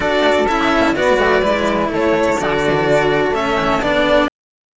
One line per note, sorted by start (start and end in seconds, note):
0.00 0.46 D4
0.00 0.46 F#4
0.00 0.95 A4
0.00 0.46 D5
0.47 0.95 C#4
0.47 0.95 E4
0.47 0.95 E5
0.95 1.18 B3
0.95 1.41 F#4
0.95 1.90 B4
0.95 1.91 D5
1.18 1.41 A3
1.41 1.88 G#3
1.41 2.37 E4
1.88 2.36 A3
1.88 4.28 A4
1.88 2.40 C#5
2.39 3.30 D3
2.39 3.34 F#4
2.39 3.34 D5
3.30 3.78 A3
3.30 3.82 C#4
3.30 3.82 E5
3.81 4.28 B3
3.81 4.28 D4
3.81 4.28 D5